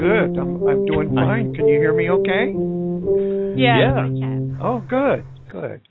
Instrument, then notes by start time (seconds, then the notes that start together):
tuba
0.00 F3
0.59 G3
1.08 C3
1.58 A3
2.07 G3
2.53 F3
3.05 G3
3.54 C3